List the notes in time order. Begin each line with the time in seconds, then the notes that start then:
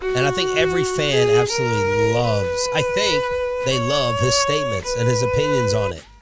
0.01 F#4
1.11 G#4
1.48 A#4
2.22 B4
3.70 C#5
4.84 B4